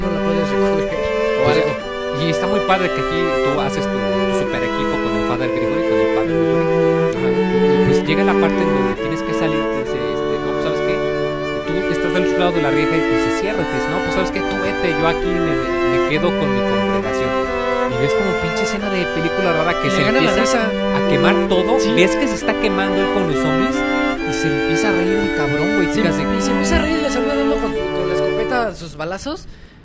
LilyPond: <<
  \new Staff \with { instrumentName = "violin" } { \time 4/4 \tempo 4 = 67 d''2. e''4 | d''4 e''4 c''4 b'4 | a'4 b'4 cis''4 d''4~ | d''2 e''4 fis''4 |
g''4 e''4 d''4 e''4 | f''4 g''4 e''4 d''4 | c''4 d''4 e''8 f''8 g''4 | fis''4 e''2 d''4 | }
  \new Staff \with { instrumentName = "violin" } { \time 4/4 b'4 c''4 d''4. c''8 | b'2~ b'8 a'8 g'4 | a'4 g'8 fis'8 e'4 fis'4~ | fis'4 a'2. |
g'4. c''8 b'4 c''4~ | c''4 d''4. c''8 b'4 | a'4 g'2 a'4~ | a'4 b'4 a'2 | }
  \new Staff \with { instrumentName = "viola" } { \time 4/4 g'4 a'4 g'2~ | g'8 fis'8 e'2.~ | e'8 d'4. a2~ | a4 fis'4 e'4 d'4~ |
d'4 e'8 f'8 g'2 | a'4 g'2~ g'8 f'8 | e'4 d'4 c'8 d'8 e'4~ | e'8 d'4 cis'16 b16 cis'4 fis'4 | }
  \new Staff \with { instrumentName = "cello" } { \time 4/4 g4 a4 b4 c'4 | g4 gis4 a4 e4 | fis4 g4 a4 d4~ | d4 d'4 cis'4 c'4 |
b4 c'4 g4 c'8 b8 | a4 b4 c'4 g4 | a4 b4 c'4 cis'4 | d'4 g4 a4 d4 | }
>>